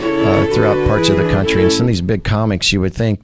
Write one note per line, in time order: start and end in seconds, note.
0.00 0.49 E4
0.00 0.92 A4
0.00 0.47 C#5
0.06 0.49 C#3
0.49 0.96 D3
0.49 0.95 F#4
0.49 1.40 B4
0.92 1.43 E3
0.92 1.19 E4
0.92 1.39 G#4
1.21 1.45 D4
1.40 1.91 A2
1.40 1.92 C#4
1.40 1.91 E4
1.40 1.87 A4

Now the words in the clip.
uh, throughout parts of the country and some of these big comics you would think